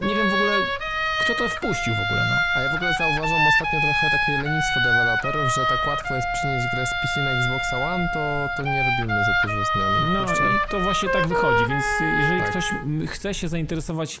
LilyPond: \new Staff \with { instrumentName = "oboe" } { \time 4/4 \tempo 4 = 149 cis''2 dis''2 | f''2. fis''8 gis''8 | a''4 gis''2 fis''4~ | fis''4 dis''2 f''4~ |
f''1~ | f''4. g''4 f''4 dis''8~ | dis''4. d''4 dis''4 c''8 | ais'4 gis'2. | }